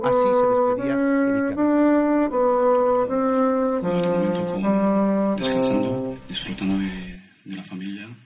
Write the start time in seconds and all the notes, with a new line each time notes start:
0.00 B3
0.76 C#4
1.55 D4
2.30 B3
3.07 C4
3.81 F3
4.62 G3
5.38 C3